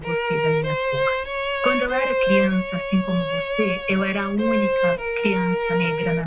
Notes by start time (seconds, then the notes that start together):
0.03 A#4
0.62 C5
1.25 C#5
1.88 C5
2.49 C#5
4.38 C5
4.97 A#4